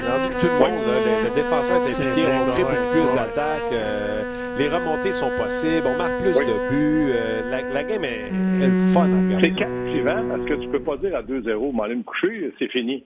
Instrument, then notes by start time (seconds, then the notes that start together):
cello
0.00 C4
0.32 B3
0.65 A3
1.27 B3
1.91 C4
2.57 B3
3.18 A#3
3.82 B3
8.29 F#3
9.55 B2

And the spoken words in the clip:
Rendu que tout le monde, le, défenseur est impliqué, on crée beaucoup plus d'attaques, euh, les remontées sont possibles, on marque plus de buts. Euh, la, game est, est, fun à regarder. C'est captivant parce que tu peux pas dire à 2-0, m'aller me coucher, c'est fini.